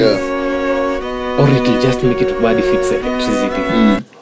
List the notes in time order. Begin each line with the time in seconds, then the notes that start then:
0.00 A#3 C#4 F#4 C#5
1.01 B3 D#5
2.01 F#3 A#3 C#5
3.01 B3 D#5
3.50 C#4 E5